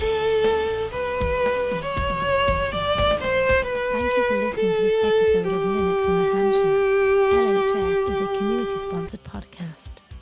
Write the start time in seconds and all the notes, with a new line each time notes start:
0.00 A4
0.91 B4
1.82 C#5
2.71 D5
3.20 C5
3.63 B4
4.56 A4
5.43 G4